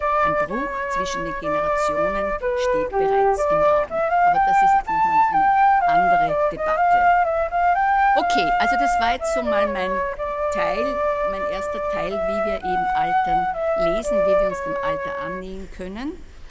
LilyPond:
\new Staff \with { instrumentName = "flute" } { \time 4/4 \tempo 4 = 124 d''4 cis''2 d''4~ | d''4 b'4 g'4 d''4 | e''8 f''8 g''4 a''4 g''4 | f''4 d''8 dis''8 f''4 e''8 f''8 |
g''4 f''2 e''8 d''8 | cis''4 d''2.~ | d''4 e''4 fis''2 | e''4 d''4 cis''2 | }